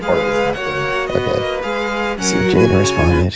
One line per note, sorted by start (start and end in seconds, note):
0.00 0.54 G#3
0.00 0.55 G#4
0.00 0.55 B4
0.00 0.52 F5
0.52 1.09 A#3
0.52 1.62 F#4
0.52 1.09 C#5
0.52 1.06 F#5
1.06 1.36 B3
1.06 2.17 B4
1.06 1.60 D#5
1.36 1.63 A#3
1.62 2.17 G#3
1.62 2.16 G#4
1.62 2.16 F5
2.17 2.70 F#3
2.17 2.42 C#4
2.17 2.53 A#4
2.17 2.55 F#5
2.42 2.97 F#4
2.53 2.67 B4
2.53 3.23 G#5
2.70 3.24 C#3
2.70 3.09 C#5
2.98 3.24 F4
3.09 3.22 B4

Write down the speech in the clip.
Part of his acting. Okay. Just see if Jaden responded.